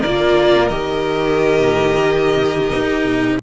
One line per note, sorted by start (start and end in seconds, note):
0.00 0.70 A#3
0.00 3.37 A#4
0.00 0.68 D5
0.07 0.70 F4
0.68 2.72 D#3
0.68 3.39 G4
0.68 3.37 D#5
2.73 3.39 D#4